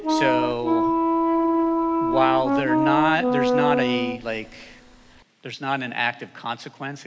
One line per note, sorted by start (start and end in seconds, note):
0.00 0.52 D#4
0.59 2.40 E4
2.40 2.64 C#4
2.64 3.16 D#4
3.16 4.20 B3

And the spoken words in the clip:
So, while they're not, there's not a like, there's not an active consequence.